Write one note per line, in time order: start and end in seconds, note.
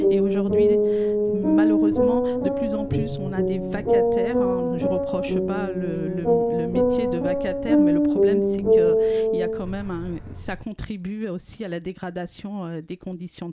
0.00 0.48 G3
0.49 1.43 G#3
1.43 1.91 D#4
1.95 2.40 B3
2.40 2.88 C#4
2.90 3.36 C#3
3.36 3.84 F#3
3.86 4.32 A#3
4.32 4.80 B3
4.80 5.28 C#4
5.28 6.24 F#3
6.24 6.72 A#3
6.74 7.20 B3
7.20 7.67 C#4
7.67 8.15 D4
8.15 8.63 G3
8.64 9.60 A3